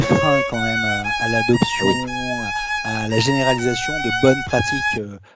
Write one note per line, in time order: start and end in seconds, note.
0.01 0.52 C#5
0.53 1.04 F#5
1.04 1.53 G#5
1.53 2.04 A#5
2.07 3.09 G#5
3.09 3.58 A#5
3.58 4.48 F#5
4.50 4.98 G#5